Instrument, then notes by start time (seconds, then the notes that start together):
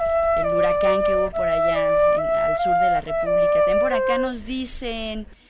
flute
0.00 E5
0.43 D5
1.32 E5
1.75 D5
2.17 E5
2.57 F5
3.07 E5
3.25 D5
3.89 C5